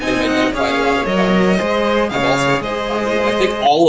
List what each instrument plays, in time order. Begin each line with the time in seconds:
0.00 cello C4, viola D#4, violin D#5 G#5
0.26 violin F#5
0.53 cello C#4, viola G#4, violin C#5 F5
1.05 cello F#3, viola A#4, violin D#5
1.56 cello G#3, viola G#4, violin C5
2.09 cello C#3, violin C#5 F5
2.60 cello G#3, violin C5 D#5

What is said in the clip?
they've identified a lot of the problems that I've also identified, and that I think all